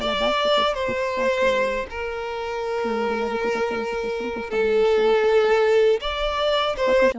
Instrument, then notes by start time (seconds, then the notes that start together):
violin
0.00 D5
0.74 C5
1.90 A#4
4.50 A4
6.00 D5
6.76 C5